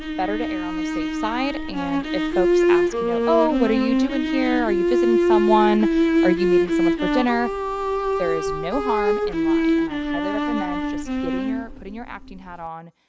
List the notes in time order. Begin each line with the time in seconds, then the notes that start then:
0.00 D#4
1.73 C#4
2.04 D#4
2.32 F4
2.92 A#3
3.49 C4
4.09 D#4
4.65 F4
5.80 E4
6.37 F4
6.69 E4
6.97 D4
7.27 G4
8.71 G#4
9.33 E4
9.89 D4
11.05 C4